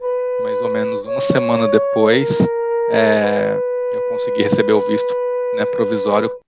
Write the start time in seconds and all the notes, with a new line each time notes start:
0.00 B4
1.05 C#5
2.11 A#4
3.20 B4